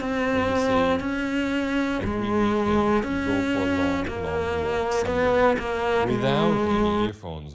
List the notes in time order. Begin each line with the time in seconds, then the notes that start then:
0.00 C4
0.99 C#4
2.03 G#3
3.03 C#4
4.07 A#3
5.05 B3
5.58 A#3
6.07 G#3